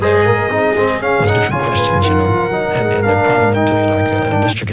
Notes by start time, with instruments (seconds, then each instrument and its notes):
0.00 tuba G#3, trombone G#4, horn C5, trumpet D#5
0.24 tuba A#3, horn A#4
0.49 tuba C4, trombone D#4, horn G#4
0.76 tuba G#3, trombone C4
1.01 trombone C#4, tuba C#4, trumpet F5
1.27 trombone D#4, trumpet F#5
1.50 tuba C#3, trombone F4, horn C#5, trumpet G#5
1.75 horn B4
2.00 tuba D#3, horn A#4, trumpet F#5
2.27 tuba F3
2.49 tuba F#3, trombone D#4
2.79 tuba G#3
3.02 tuba A#3, trombone D4, trumpet F5
3.52 tuba D#4, trombone D#4, trumpet G5
4.29 trombone D4